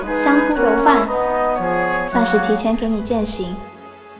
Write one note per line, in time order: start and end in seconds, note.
0.00 0.52 G#3
0.00 0.53 D#4
0.00 0.54 G#4
0.07 0.53 B4
0.53 1.06 A#3
0.53 1.05 C#4
0.53 0.81 F#4
0.53 1.05 C#5
0.84 1.06 E4
1.06 1.58 B3
1.06 2.11 B3
1.06 1.58 D#4
1.06 1.55 D#5
1.55 2.11 F3
1.55 2.59 C#5
1.62 2.11 G#4
2.11 2.64 F#3
2.11 2.63 A#3
2.11 2.63 F#4